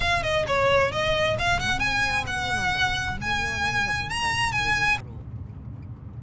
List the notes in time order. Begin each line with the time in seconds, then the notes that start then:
0.00 F5
0.23 D#5
0.47 C#5
0.91 D#5
1.38 F5
1.59 F#5
1.79 G#5
2.26 F#5
3.21 G#5
4.09 A#5
4.52 G#5